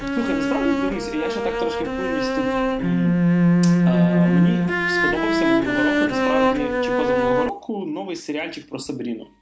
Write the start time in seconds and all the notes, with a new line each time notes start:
0.00 C#4
0.92 A#3
1.85 C4
2.82 F3
4.68 F4
5.14 E4
5.65 D4
6.10 C4
6.56 B3